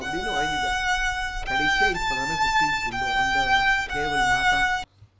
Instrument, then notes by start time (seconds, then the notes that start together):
violin
0.00 F#5
1.46 G5
1.94 A5
2.91 G5
3.89 F#5